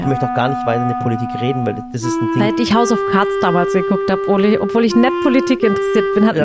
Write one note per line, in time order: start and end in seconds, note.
0.01 1.99 B3
1.99 2.71 E4
2.72 4.87 G4
4.87 5.59 F4
5.59 6.31 G4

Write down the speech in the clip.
Ich möchte auch gar nicht weiter in die Politik reden, weil das ist ein Ding. Seit ich House of Cards damals geguckt habe, obwohl ich, obwohl ich nicht Politik interessiert bin, hat Ja.